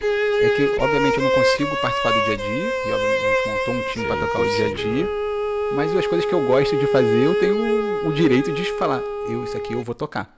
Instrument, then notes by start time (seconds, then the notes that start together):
violin
0.01 G#4
0.79 A#4
1.18 C5
1.58 C#5
2.37 C5
3.96 A#4
4.76 G#4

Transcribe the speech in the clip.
é que, obviamente, eu não consigo participar do dia a dia, e obviamente a gente montou um time para tocar o dia a dia. Né? Mas as coisas que eu gosto de fazer, eu tenho o, o direito de falar, eu isso aqui eu vou tocar.